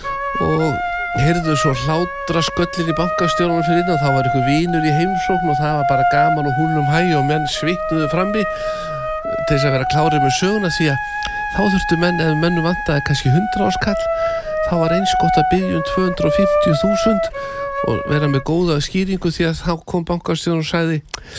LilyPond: \new Staff \with { instrumentName = "flute" } { \time 4/4 \tempo 4 = 104 cis''4 f''4. dis''8 cis''4~ | cis''4 dis''4 f''2 | fis''2 f''4 fis''4~ | fis''4 dis''2. |
e''4 fis''4 gis''2~ | gis''2. fis''4 | e''4 dis''8 e''8 fis''4 cis''4 | d''4 e''4 cis''2 | }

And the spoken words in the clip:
og heyrðu svo hlátra sköllin í bankastjórnum fyrir innan. Þá var ykkur vínur í heimsókn og það var bara gaman og húlum hæ og menn svitnuðu frammi til þess að vera klárið með söguna því að þá þurftu menn, ef mennum vantaði kannski 100 áskall, þá var eins gott að byggja um 250.000 og vera með góða skýringu því að þá kom bankastjórn og sagði